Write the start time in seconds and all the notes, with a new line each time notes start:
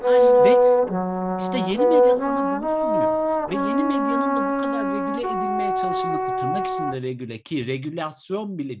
0.00 B3
0.88 F#3
1.74 B3
2.17 C#4
2.61 D#4
3.49 C#4
5.22 F#4